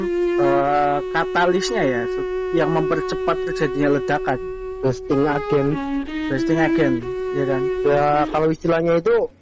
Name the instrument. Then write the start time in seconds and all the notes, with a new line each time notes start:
viola
0.00 F4
0.64 F#4
5.10 G#4
5.71 C#4
6.07 D#4
6.35 E4
7.02 F#4
8.12 D#4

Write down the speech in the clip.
uh, katalisnya ya, yang mempercepat terjadinya ledakan. Bursting agent. Bursting agent, ya kan? Ya kalau istilahnya itu